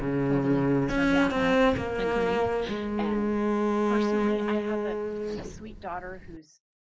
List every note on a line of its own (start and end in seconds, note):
0.00 0.89 C#3
0.89 1.30 C#4
1.30 1.75 C4
1.77 2.66 A#3
2.68 5.36 G#3